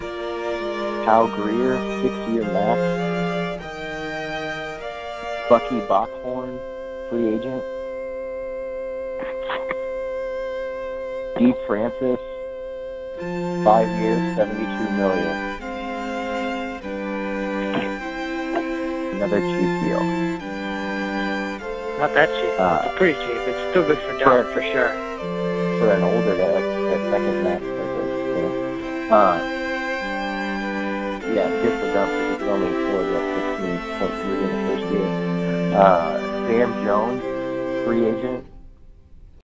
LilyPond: <<
  \new Staff \with { instrumentName = "violin" } { \time 4/4 \tempo 4 = 50 d''4 dis''4 f''4 g''4 | f''4 e''2.~ | e''2. a''4 | g''4 f''4 g''2 |
a''4 g''4 f''2 | e''4 d''2 c''4 | g''2 f''4 e''4~ | e''4 d''2 c''4 | }
  \new Staff \with { instrumentName = "violin" } { \time 4/4 ais'2 c''8 d''8 dis''4 | d''4 c''2.~ | c''1~ | c''8 b'8 c''4 b'4 c''4~ |
c''4 b'4 c''4 d''4~ | d''8 c''4. b'4 g'4 | c''4. b'8 a'4 g'4 | a'2 g'2 | }
  \new Staff \with { instrumentName = "viola" } { \time 4/4 f'4 g'4 gis'4 ais'4~ | ais'8 gis'8 g'2.~ | g'2. f'8 e'8 | d'4 c'4 d'4 e'4 |
f'8 e'8 d'4 a'4 g'4~ | g'8 a'16 ais'16 a'4 g'8 f'8 e'4~ | e'4 d'4 c'8 d'8 e'8 d'8 | c'2 b4 e'4 | }
  \new Staff \with { instrumentName = "cello" } { \time 4/4 ais8 gis8 g4 f4 dis4 | ais4 c'2.~ | c'2. f4 | g4 gis4 g4 c'4 |
f4 g4 a4 b4 | c'4 f4 g4 c4 | c'4 g4 a8 b8 c'8 b8 | a8 g8 f4 g4 c4 | }
>>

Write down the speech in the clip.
Hal Greer, six-year max. Bucky Bockhorn, free agent. Dee Francis, five years, seventy-two million. Another cheap deal. Not that cheap, Uh, but pretty cheap. It's still good for Dunn for- for sure. for an older guy, like a second max type of, you know. Uh, yeah, good for Dump because he could only afford what sixteen point three in the first year. Uh, Sam Jones, free agent.